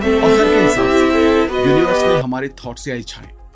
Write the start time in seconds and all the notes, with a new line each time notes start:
0.00 A3 C4 A4 E5
0.38 B3 D4
0.76 C4 E4 G4
1.13 A4
1.47 B3 F#4 B4 D#5
1.90 G4